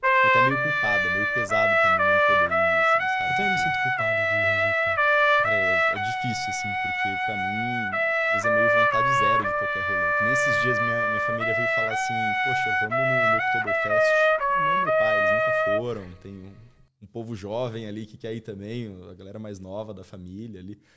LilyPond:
\new Staff \with { instrumentName = "trumpet" } { \time 4/4 \tempo 4 = 121 c''4 d''2 e''4 | d''4 e''4 fis''2 | e''2 d''4 e''4 | fis''1 |
e''4 d''4 cis''4 d''4~ | d''2. e''4 | fis''2 e''4 fis''8 e''8 | dis''4 cis''4 dis''2 | }